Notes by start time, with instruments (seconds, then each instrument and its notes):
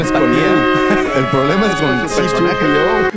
0.00 tuba D#4, cello F#4, oboe C5 D#5
1.02 tuba C#4, cello G#4, oboe C#5 E5
1.56 oboe F#5
2.08 tuba G#3, oboe C5 D#5
2.61 cello F#4